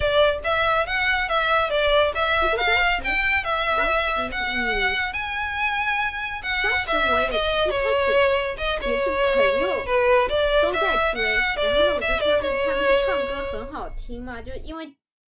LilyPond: \new Staff \with { instrumentName = "violin" } { \time 4/4 \tempo 4 = 140 d''4 e''4 fis''4 e''4 | d''4 e''4 f''4 g''4 | e''2 fis''2 | gis''2. fis''4 |
e''4 dis''4 cis''2 | dis''8 cis''2~ cis''8 b'4 | d''4 e''4 fis''4 d''4 | e''8 d''8 cis''2. | }